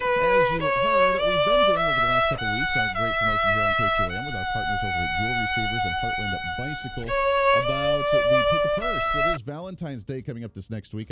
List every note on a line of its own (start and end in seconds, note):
0.00 0.59 B4
0.60 1.18 C#5
1.18 1.76 D5
1.76 2.35 E5
2.38 2.94 F#5
2.94 4.09 E5
4.09 7.03 F#5
7.07 7.63 C#5
7.63 8.80 D5
8.81 9.37 E5